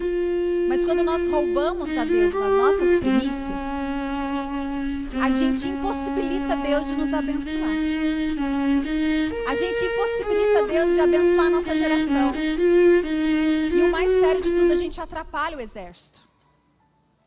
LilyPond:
\new Staff \with { instrumentName = "viola" } { \time 4/4 \tempo 4 = 129 f'1 | dis'8 f'8 g'4 f'8 c'8 cis'4~ | cis'2. c'4 | cis'1 |
dis'2 cis'4 dis'4 | ais'2 gis'4 f'4~ | f'4 dis'4 cis'8 dis'8 f'4 | dis'4. f'8 fis'4 f'4 | }